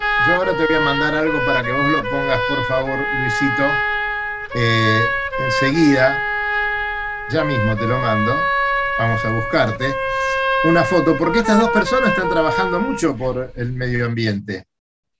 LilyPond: \new Staff \with { instrumentName = "oboe" } { \time 4/4 \tempo 4 = 147 gis'4 ais'2 b'4 | cis''4 b'2 gis'4~ | gis'2. cis''4~ | cis''4 c''4 gis'2~ |
gis'2 c''4 cis''4~ | cis''1 | c''2.~ c''8 ais'8 | a'8 ais'8 c''4 ais'2 | }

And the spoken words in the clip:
Yo ahora te voy a mandar algo para que vos lo pongas, por favor, Luisito, eh, enseguida, ya mismo te lo mando, vamos a buscarte, una foto, porque estas dos personas están trabajando mucho por el medio ambiente.